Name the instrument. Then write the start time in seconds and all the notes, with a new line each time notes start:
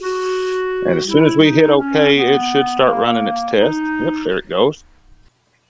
clarinet
0.00 F#4
1.07 E4
1.41 D#4
1.77 C#4
2.14 B3
2.83 A#3
3.56 D#4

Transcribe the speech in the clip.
And as soon as we hit OK, it should start running its test. Yep, there it goes.